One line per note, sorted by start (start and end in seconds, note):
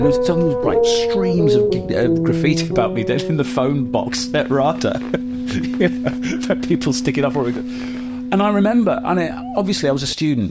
0.00 0.67 B3
0.71 1.37 A#3
1.37 1.68 G#3
1.68 2.02 F#3
2.02 2.69 E3
2.70 3.37 F#3
3.37 10.11 B3